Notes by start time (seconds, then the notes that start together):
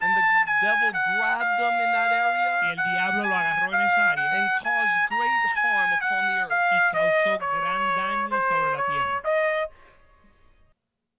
0.00 A5
0.46 G#5
0.93 F#5
1.39 F5
2.76 F#5
3.22 G#5
3.71 F5
4.16 F#5
4.63 G#5
5.10 A#5
5.55 G#5
6.00 F#5
6.49 F5
6.93 D#5
7.40 C#5
8.30 C5
8.76 C#5
9.24 D#5